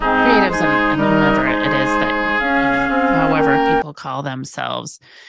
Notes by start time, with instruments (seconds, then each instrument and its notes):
0.00 bassoon G#2, clarinet C4, oboe D#4, flute G#4
0.47 bassoon G#3, clarinet D#4, oboe G#4, flute C5
0.96 bassoon G3, oboe A#4, flute D#5
1.42 bassoon G#3, oboe G#4, flute C5
2.39 bassoon C#4, clarinet C#4, flute F5
2.89 bassoon C4
3.35 bassoon A#3, oboe A#4, flute G5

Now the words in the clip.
creatives and and whomever it is that you know, however people call themselves,